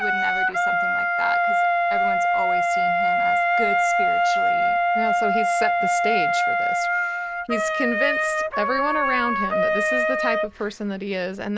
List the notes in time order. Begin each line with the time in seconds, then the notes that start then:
0.00 F#5
0.53 F5
7.49 D#5
8.51 C#5
9.50 D#5